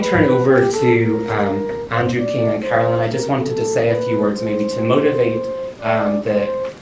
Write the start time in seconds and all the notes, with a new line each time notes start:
0.00 B4
0.48 G4
0.72 A4
0.96 A#4
1.92 C5
2.17 D5
2.61 C5
3.10 A#4
3.37 A4
3.84 B4
4.31 C5
5.78 D5
6.24 C5